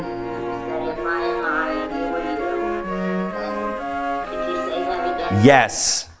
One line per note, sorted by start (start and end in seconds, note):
0.00 0.95 A#2
0.00 0.94 C#4
0.00 0.95 F4
0.00 0.95 A#4
0.95 1.43 A#3
0.95 1.43 F4
0.95 1.67 A#4
0.95 1.41 C#5
1.41 1.90 C4
1.41 1.89 D#4
1.41 1.88 D#5
1.68 2.38 G#4
1.89 2.13 C#4
1.89 2.83 F5
2.13 2.37 C4
2.13 2.39 D#4
2.37 2.60 A#3
2.37 2.86 F4
2.37 3.32 C#5
2.60 2.83 G#3
2.83 3.30 F#3
2.83 3.32 A#4
2.83 3.79 D#5
3.31 3.76 G#3
3.31 5.17 G#4
3.31 3.79 C5
3.76 4.23 C#4
3.76 4.24 C#5
3.76 4.26 F5
4.24 4.71 C4
4.24 4.71 D#5
4.24 4.73 D#5
4.71 4.91 C#4
4.71 5.63 C#5
4.71 5.18 F5
4.91 5.15 C4
5.17 5.63 A#3
5.17 5.63 A#4
5.17 5.63 F#5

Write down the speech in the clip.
you used to say? If I am I and you are you, then could you say that again? Yes,